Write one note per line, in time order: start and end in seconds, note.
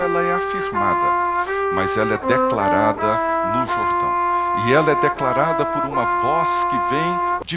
0.00 0.73 G4
0.73 1.46 F4
1.46 2.21 G4
2.21 2.58 C4
2.59 2.96 D4
2.98 3.67 E4
3.67 5.15 F4
5.16 5.90 E4
5.93 7.41 F4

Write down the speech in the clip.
ela é afirmada, mas ela é declarada no Jordão. E ela é declarada por uma voz que vem de